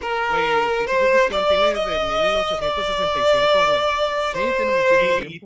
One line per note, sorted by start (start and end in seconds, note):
0.01 0.86 A#4
0.86 1.30 C5
1.32 1.74 D5
1.74 2.61 D#5
2.61 4.34 D5
4.34 5.21 C5